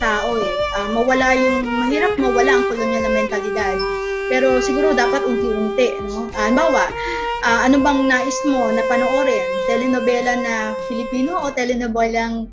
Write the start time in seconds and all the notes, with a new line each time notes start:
0.00 D5
1.08 C5
1.64 A#4
1.90 G#4
2.19 G4
2.75 C5
3.29 G4
6.33 C5
6.90 A#4
7.43 C5